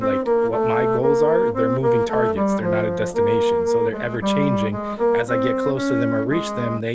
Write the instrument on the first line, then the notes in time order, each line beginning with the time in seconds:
bassoon
0.00 C4
0.24 A#3
0.51 A3
1.01 A#3
1.53 C4
1.81 A#3
2.08 A3
2.35 G3
2.61 F3
3.13 A#3
3.91 G#3
4.21 G3
4.71 G#3
4.98 A#3
5.28 C4
5.74 C#4
6.30 G#3